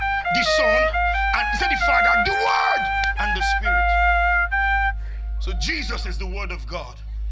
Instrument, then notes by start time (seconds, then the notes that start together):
trumpet
0.00 G5
0.24 F5
0.45 D#5
0.93 F5
1.13 G5
1.36 G#5
1.59 G5
1.80 F5
2.24 G5
3.15 G#5
3.39 G5
3.64 F5
4.50 G5